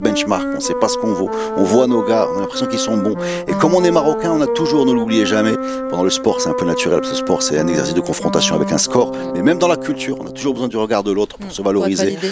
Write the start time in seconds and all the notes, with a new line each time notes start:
0.00 D4
0.29 C#4
0.61 B3
1.25 A3
1.87 B3
2.51 C4
3.13 F3
3.46 G3
3.77 A3
4.44 A#3
5.06 C4
6.26 B3
6.91 C4
7.54 F3
8.20 G3
8.83 C3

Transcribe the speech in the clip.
benchmark, on ne sait pas ce qu'on vaut. On voit nos gars, on a l'impression qu'ils sont bons. Et comme on est Marocain, on a toujours, ne l'oubliez jamais, pendant le sport, c'est un peu naturel, parce que le sport, c'est un exercice de confrontation avec un score. Mm. Mais même dans la culture, on a toujours besoin du regard de l'autre pour mm. se valoriser.